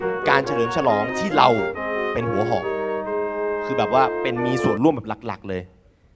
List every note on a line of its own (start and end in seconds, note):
0.00 0.21 F#3
0.00 0.22 A#3
0.00 0.41 F#4
0.00 0.43 F#4
0.21 0.42 G#3
0.21 0.43 B3
0.43 0.83 A#3
0.43 0.64 C#4
0.43 0.65 F4
0.43 0.87 C#5
0.64 0.85 F#4
0.64 0.85 A#4
0.83 1.26 C4
0.83 1.09 F4
0.83 1.07 G#4
0.83 1.30 D#5
1.08 1.31 D#4
1.08 1.28 F#4
1.28 1.55 G#3
1.28 1.72 C#4
1.28 1.49 F4
1.28 1.73 F5
1.53 1.74 A#3
1.53 1.74 G4
1.73 2.16 G#3
1.73 2.17 C4
1.73 1.95 G#4
1.73 2.18 D#5
1.95 2.17 F#4
2.17 2.38 A#3
2.17 2.62 C#4
2.17 2.61 F4
2.17 3.05 C#5
2.38 2.60 G#3
2.60 3.04 G3
2.60 4.34 D#4
2.60 3.05 A#4
3.04 3.91 G#3
3.04 3.92 G#4
3.04 4.35 C5
3.92 4.36 A3
3.92 4.77 F4
4.34 4.56 A#3
4.34 4.56 D4
4.34 4.77 D5
4.56 4.77 A3
4.56 4.77 C4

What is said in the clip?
การเฉลิมฉลองที่เราเป็นหัวหอกคือแบบว่าเป็นมีส่วนร่วมแบบหลัก ๆ เลย